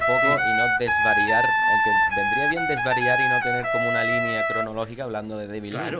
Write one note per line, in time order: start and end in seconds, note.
0.00 0.37 E5
0.37 0.80 F#5
0.86 1.27 G#5
1.27 2.10 A5
2.10 2.53 G#5
2.56 2.77 F#5
2.77 2.88 G#5
2.89 3.00 A5
3.00 3.41 G#5
3.41 3.63 F#5
3.63 4.70 E5